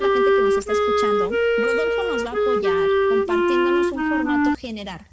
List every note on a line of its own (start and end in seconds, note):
0.00 0.63 G4
0.66 1.29 G#4
1.29 2.26 A#4
2.32 2.62 G#4
2.62 3.26 G4
3.26 3.91 F4
3.93 4.24 D#4
4.24 4.55 D4